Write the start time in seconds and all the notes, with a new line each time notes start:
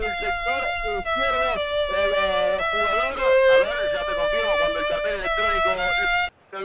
0.01 F5
1.04 E5
1.56 D5
2.58 E5
3.18 C5
3.64 D5
5.23 E5
5.77 F5